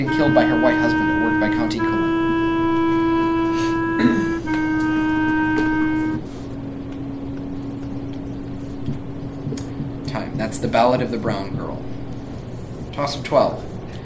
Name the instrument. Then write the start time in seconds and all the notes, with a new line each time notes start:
clarinet
0.05 D#4
1.75 E4
4.43 D#4
6.18 C#4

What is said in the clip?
and killed by her white husband at work by Countee Cullen. Time. That's the Ballad of the Brown Girl. Toss of 12.